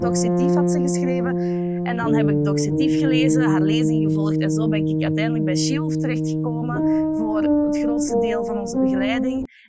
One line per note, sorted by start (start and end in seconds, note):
0.00 2.00 F3
2.02 2.68 D3
2.68 6.73 D#3
6.74 7.40 D#4
7.40 8.07 D4
8.09 8.73 A#3
8.73 9.41 C4